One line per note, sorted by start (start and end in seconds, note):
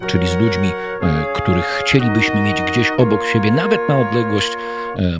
0.00 0.99 F#3
0.00 1.01 A#4
0.00 2.01 C#5
0.00 0.99 F#5
0.99 1.99 C#4
0.99 1.98 G#4
0.99 1.99 F5
1.98 3.00 D#4
1.98 2.98 F#4
1.98 5.00 A#4
1.98 2.98 D#5
2.98 5.00 A#3
2.98 4.98 F4
2.98 4.98 C#5